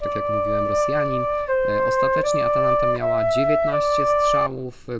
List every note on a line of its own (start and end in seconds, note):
0.00 1.47 D5
1.47 2.22 C5
2.22 2.97 D5
2.99 3.72 E5
3.72 4.47 D5